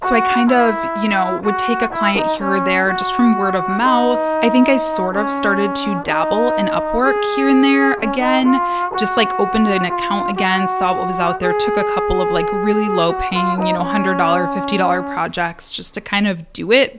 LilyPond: \new Staff \with { instrumentName = "trombone" } { \time 4/4 \tempo 4 = 126 fis'4 e'2 fis'4 | e'8 dis'8 cis'4 fis'2 | dis'2~ dis'8. cis'4~ cis'16~ | cis'8. dis'2 gis'4~ gis'16~ |
gis'8. cis'8 dis'8 f'4 fis'4~ fis'16~ | fis'8. f'4 fis'2~ fis'16 | gis'2.~ gis'8 fis'8 | f'8 dis'8 cis'2. | }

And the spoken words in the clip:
So I kind of, you know, would take a client here or there just from word of mouth. I think I sort of started to dabble in Upwork here and there again, just like opened an account again, saw what was out there, took a couple of like really low paying, you know, $100, $50 projects just to kind of do it